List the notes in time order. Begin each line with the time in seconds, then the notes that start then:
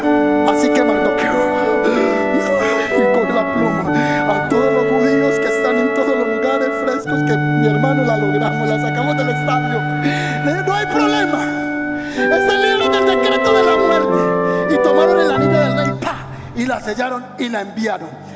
0.00 D4 A4 F#5
1.00 C#4
1.30 B3 B4
1.63 A3
1.94 G3 E5
2.56 A3 C#4 A4
2.89 G3 B3
3.20 F#3 C#4
3.54 E3
3.84 D3 D4 F#5
4.48 A3 C#4 E5
7.03 D3 D4 F#5
10.91 D4
12.14 B3 G4 G5
12.79 C4 E5
13.14 B3
13.41 A3 A4
13.75 G3
14.07 F3 D5
14.69 G3 B3 G4
15.33 C3 G3 E5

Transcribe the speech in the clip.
Así que Mardoqueo y coge la pluma a todos los judíos que están en todos los lugares frescos que mi hermano la logramos, la sacamos del estadio. No hay problema. Está libre del decreto de la muerte. Y tomaron el anillo del rey, pa, y la sellaron y la enviaron.